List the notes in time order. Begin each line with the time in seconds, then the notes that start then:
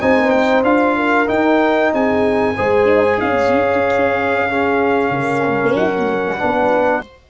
0.00 C4 D#4 C5 G#5
0.30 G5
0.63 D4 F4 F5
0.96 A#4
1.26 D#4 G5
1.93 C4 G#4 G#5
2.55 G#3 G#4 C5
3.20 C#4 C#5 F5
4.48 C#4 G#4
5.10 C#3 A#4
5.74 F#3 F#5
6.38 B3 D4 B4